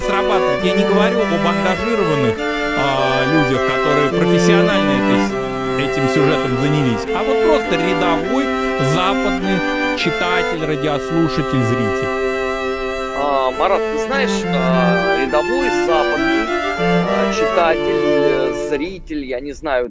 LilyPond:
<<
  \new Staff \with { instrumentName = "violin" } { \time 4/4 \tempo 4 = 102 d''2 e''2 | f''4 g''4 e''4 d''4~ | d''8 e''16 f''16 e''2. | f''2 e''4. f''8 |
g''4 f''4 e''2~ | e''1~ | e''8 f''8 g''4 a''4 g''4 | f''4 e''4 d''2 | }
  \new Staff \with { instrumentName = "violin" } { \time 4/4 b'8 cis''8 d''2 cis''4 | d''2 c''4 a'4 | b'4 g'2. | a'4 g'2.~ |
g'4 c''2.~ | c''1~ | c''2~ c''8 f''8 d''8 e''8~ | e''8 d''4 cis''8 a'2 | }
  \new Staff \with { instrumentName = "viola" } { \time 4/4 fis'4 a'4 b'4 a'4~ | a'4 g'2 f'4 | d'4 c'2.~ | c'4 d'4 c'2 |
d'4 a'4 g'2~ | g'2. a'4~ | a'4 g'4 f'4. e'8 | f'16 g'16 a'8 ais'8 a'16 g'16 f'2 | }
  \new Staff \with { instrumentName = "cello" } { \time 4/4 b4 fis4 g4 a4 | d'4 b4 c'4 f4 | g4 c4 c'4 ais4 | a4 b4 c'2 |
b4 a8 b8 c'2~ | c'2. a4 | g8 f4 e'8 f'8 d'8 b8 cis'8 | d'8 f8 g8 a8 d2 | }
>>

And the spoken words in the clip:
срабатывает? Я не говорю об ангажированных э, людях, которые профессионально этой, этим сюжетом занялись, а вот просто рядовой западный читатель, радиослушатель, зритель. А, Марат, ты знаешь, а, рядовой западный а, читатель, э, зритель, я не знаю,